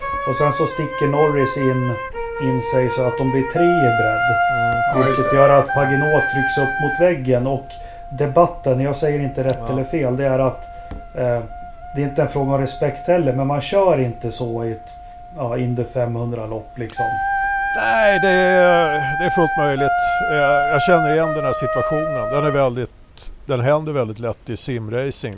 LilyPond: \new Staff \with { instrumentName = "flute" } { \time 4/4 \tempo 4 = 85 cis''4 c''2 ais'4~ | ais'4 f''2 d''4 | g''2 f''2~ | f''1~ |
f''1~ | f''1 | g''1 | f''2 dis''2 | }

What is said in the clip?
Och sen så sticker Norris in, in sig så att de blir tre i bredd. Mm. Ja, Vilket gör att Paginot trycks upp mot väggen och debatten, jag säger inte rätt Ja. eller fel, det är att eh, det är inte en fråga om respekt heller, men man kör inte så i ett ja, Indy 500-lopp liksom. Nej, det är, det är fullt möjligt. Jag känner igen den här situationen. Den, är väldigt, den händer väldigt lätt i simracing.